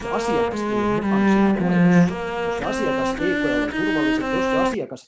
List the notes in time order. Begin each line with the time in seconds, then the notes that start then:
0.00 A#3
0.52 G#3
1.02 G3
1.59 F3
2.08 A#3
2.64 C4
3.17 D4
3.71 D#4
4.20 C4